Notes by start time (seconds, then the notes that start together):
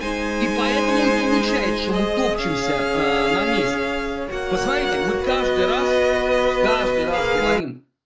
0.00 G#3 D#4 C5 G#5
1.89 G#4 D#5
2.37 C#4 C#5 F5
4.28 A#3 F#4 F#5
5.21 B3 B4 D#5
7.12 A#3 G#4 F5
7.39 G#3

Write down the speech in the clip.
И поэтому и получается, что мы топчемся э, на месте. Посмотрите, мы каждый раз, каждый раз говорим,